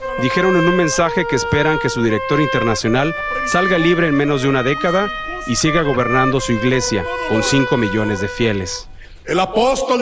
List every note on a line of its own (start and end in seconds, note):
0.00 1.05 C5
1.05 2.08 A#4
2.08 2.79 C5
2.83 4.22 D5
4.22 5.63 D#5
5.65 5.82 D5
5.83 5.97 C5
5.97 6.33 D5
6.37 6.71 C5
6.71 8.83 B4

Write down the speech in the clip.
dijeron en un mensaje que esperan que su director internacional salga libre en menos de una década y siga gobernando su iglesia con 5 millones de fieles. El apóstol